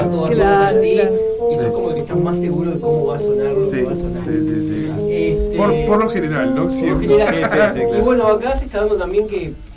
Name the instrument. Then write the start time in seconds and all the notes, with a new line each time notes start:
tuba
0.00 F3
0.36 G3
0.69 A3
1.39 A#3
2.10 F3
2.82 A#3
3.17 G#3
3.52 G3
3.89 F3
4.25 D#3
4.95 G#3
5.64 A#3
6.35 C4
7.07 C#4
7.76 A#3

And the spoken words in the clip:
está todo armado Claro, para ti. claro. Y sos Sí. como el que estás más seguro de cómo va a sonar lo Sí, que va a sonar. sí, sí, sí. Este, Por, por lo general, ¿no? por lo general. Sí, sí, sí, claro. Y bueno, acá se está dando también que,